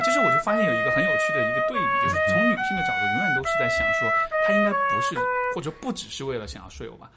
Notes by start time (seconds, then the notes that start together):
0.00 E5
0.46 D#5
1.73 C#5
2.13 D#5
2.56 F#5
3.43 E5
4.31 D#5
4.70 C#5
5.16 B4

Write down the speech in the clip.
就是我就发现有一个很有趣的一个对比，就是从女性的角度，永远都是在想说，他应该不是或者不只是为了想要睡我吧？